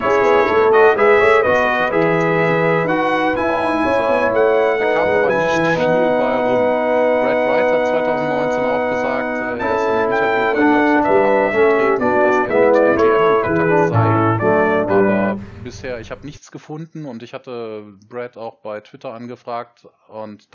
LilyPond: <<
  \new Staff \with { instrumentName = "trumpet" } { \time 4/4 \tempo 4 = 125 cis''4. dis''8 e''4 dis''4 | e''2 fis''4 gis''4~ | gis''4 fis''2 gis''4 | fis''1~ |
fis''1 | a''4 g''4 fis''4 e''4~ | e''4 d''4 e''8 d''8 cis''4 | b'4 a'4 d''4 b'4 | }
  \new Staff \with { instrumentName = "horn" } { \time 4/4 gis'4 a'4 b'8 cis''8 b'4~ | b'1 | cis''2 b'2~ | b'1~ |
b'1 | a'2. b'4 | a'8 g'8 fis'4 e'4. a'8 | gis'4 e'4 d'2 | }
  \new Staff \with { instrumentName = "trombone" } { \time 4/4 e'4. fis'8 gis'4 fis'4 | gis'2 fis'4 e'4~ | e'2 dis'4 e'4 | dis'1~ |
dis'1 | e'2 d'2 | cis'4 d'4 b4 e'4~ | e'8 d'8 cis'4 a4 g4 | }
  \new Staff \with { instrumentName = "tuba" } { \time 4/4 cis'8 b8 a4 gis8 a8 b4 | e2 dis'4 e'8 dis'8 | cis'8 b8 a4. gis8 fis8 e8 | b1~ |
b1 | cis'2 d'4 g4 | a4 b4 gis4 a4 | e4 a,4 fis4 g4 | }
>>